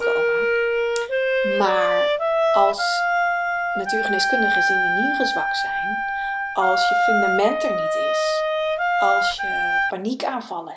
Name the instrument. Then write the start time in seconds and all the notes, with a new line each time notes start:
clarinet
0.00 A#4
1.09 C5
1.64 D5
2.19 E5
2.77 F5
3.85 G5
6.59 F5
7.41 D#5
8.77 F5
9.37 G5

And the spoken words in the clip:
komen, maar als natuurgeneeskundige gezien je nieren zwak zijn, als je fundament er niet is, als je paniekaanvallen